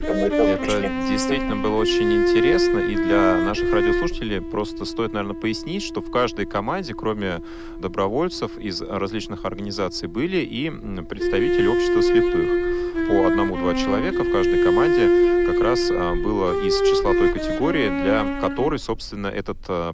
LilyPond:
\new Staff \with { instrumentName = "viola" } { \time 4/4 \tempo 4 = 102 dis'8 d'8 c'2 f'4~ | f'4 e'4 f'4 e'4~ | e'1~ | e'1~ |
e'2. f'4~ | f'2 e'4 c'4 | f'1 | g'4 f'8 dis'8 cis'2 | }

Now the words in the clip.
Прямо это это очень действительно было очень интересно. И для наших радиослушателей просто стоит, наверное, пояснить, что в каждой команде, кроме добровольцев из различных организаций, были и представители общества слепых по одному-два человека в каждой команде как раз а, было из числа той категории, для которой, собственно, этот а,